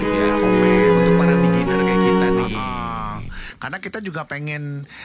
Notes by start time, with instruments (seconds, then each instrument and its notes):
0.00 cello G#3, viola D#4, violin G#4 B4
0.41 cello F#3
0.83 cello F3, viola C#4
1.64 cello F#3, violin F#4 A#4